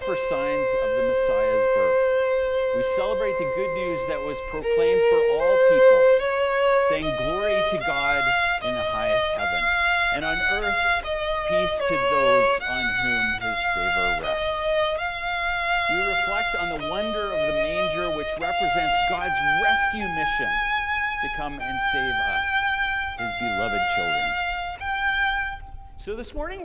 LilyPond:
\new Staff \with { instrumentName = "violin" } { \time 4/4 \tempo 4 = 75 c''1~ | c''4.~ c''16 ais'4 c''4 cis''16~ | cis''8. dis''4 f''4 dis''4 f''16~ | f''8. fis''8 f''8 dis''4 cis''4 fis''16~ |
fis''8. f''4 dis''4 f''4~ f''16~ | f''4 dis''2 f''4 | g''4 gis''2 g''4~ | g''4 f''2 g''4 | }